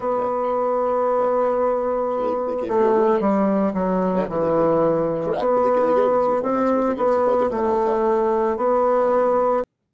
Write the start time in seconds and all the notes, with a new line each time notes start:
0.00 B3
2.68 A3
3.19 G3
3.73 F#3
4.29 E3
5.39 B3
6.42 C4
6.96 B3
7.50 A3
8.56 B3